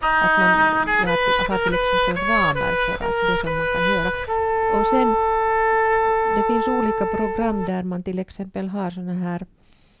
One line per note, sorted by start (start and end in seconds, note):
0.01 0.86 D#4
0.86 1.06 G#4
1.06 1.48 B4
1.50 1.71 A#4
1.71 2.14 B4
2.15 2.54 C#5
2.54 2.97 B4
3.01 3.44 A#4
3.45 4.27 B4
4.27 7.69 A4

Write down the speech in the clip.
Att man har till exempel ramar för att det som man kan göra. Och sen, det finns olika program där man till exempel har såna här